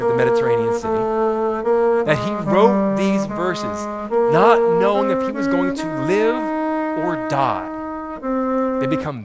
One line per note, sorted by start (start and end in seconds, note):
0.00 0.80 A#3
0.82 1.63 A3
1.63 2.04 A#3
2.05 2.44 G#3
2.44 3.27 G3
3.28 4.09 G#3
4.09 4.91 A#3
4.93 5.32 C4
5.32 5.73 C#4
5.76 8.21 D#4
8.21 9.03 C4